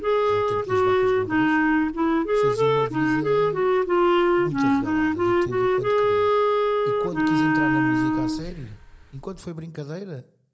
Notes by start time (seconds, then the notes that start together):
0.00 G#4
0.66 F#4
1.26 D#4
1.94 E4
2.25 G#4
2.56 A4
2.90 D#4
3.22 G#4
3.52 F#4
3.86 F4
4.50 C#4
4.82 D#4
5.16 F4
5.48 F#4
5.80 G#4
7.12 D#4